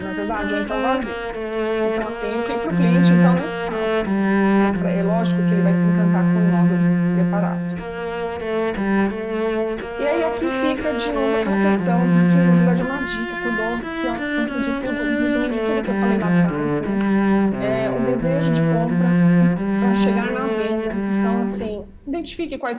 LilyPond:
\new Staff \with { instrumentName = "cello" } { \time 4/4 \tempo 4 = 89 dis'8 d'8 c'8 ais8 a4 ais4 | f4 ais8 a8 g4 f4~ | f2.~ f8 ais8~ | ais8 a8 g8 a4 ais4 c'8 |
ais8 a8 g8 f4. f'4~ | f'8 e'8 d'8 cis'8 d'4 a8 g8 | f8 d8 g4 c4 e4 | f4 g4 a4 g4 | }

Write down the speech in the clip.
não é verdade? Ou então vazio. Então, assim, para o cliente, então, nem se fala. É, pra, é lógico que ele vai se encantar com o imóvel preparado. E aí aqui fica de novo aquela questão, aqui na realidade é uma dica que eu dou, que é de tudo, um resuminho de tudo que eu falei lá atrás, né? É o desejo de compra para chegar na venda. Então, assim, identifique quais